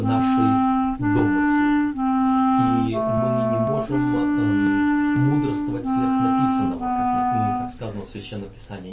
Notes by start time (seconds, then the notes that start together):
0.00 C4
0.98 D4
1.93 C4
2.89 A3
3.87 D4
5.81 C4
6.76 B3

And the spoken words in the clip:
наши домыслы. И мы не можем эм, мудрствовать сверх написанного, как, как сказано в Священном Писании.